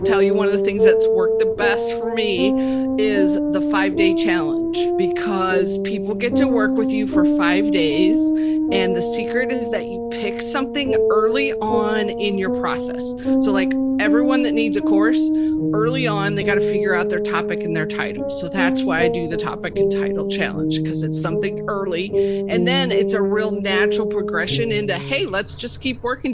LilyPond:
\new Staff \with { instrumentName = "tuba" } { \time 4/4 \tempo 4 = 76 g4 a4 ais4 c'4 | d'4 e'4 f'4 g4 | c'4 d'4 dis'4 ais4~ | ais4.~ ais16 a4 ais4 b16~ |
b8. c'4 d'4 dis'4 dis16~ | dis8. gis2~ gis16 cis'8 c'8 | ais8 gis8 g4 dis4 gis4 | g8 f8 g4 gis4 cis4 | }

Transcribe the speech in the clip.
tell you one of the things that's worked the best for me is the five day challenge because people get to work with you for five days and the secret is that you pick something early on in your process. So, like everyone that needs a course, early on, they got to figure out their topic and their title. So that's why I do the topic and title challenge because it's something early. And then it's a real natural progression into, hey, let's just keep working